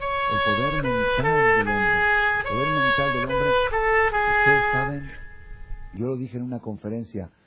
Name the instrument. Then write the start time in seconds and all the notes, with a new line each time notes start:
oboe
0.00 C#5
0.83 B4
1.23 A4
1.65 G#4
2.44 C#5
3.29 B4
3.71 A4
4.11 G#4